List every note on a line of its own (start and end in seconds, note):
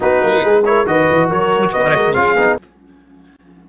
0.00 0.22 B3
0.00 0.63 D#4
0.00 0.41 F#4
0.00 0.64 B4
0.22 0.43 A#3
0.42 0.86 G#3
0.42 0.63 G#4
0.64 0.86 E4
0.64 0.88 A#4
0.64 0.86 C#5
0.86 1.07 D#3
0.86 2.14 F#4
0.86 1.29 B4
0.86 1.29 D#5
1.10 1.30 E3
1.29 1.73 F#3
1.29 1.71 A#4
1.29 1.72 C#5
1.71 1.93 B3
1.71 1.93 B4
1.71 2.14 D#5
1.93 2.15 G#3
1.93 2.17 A#4
2.14 2.36 C#4
2.14 2.36 F4
2.14 2.58 G#4
2.14 2.57 F5
2.36 2.58 B3
2.36 2.58 D#4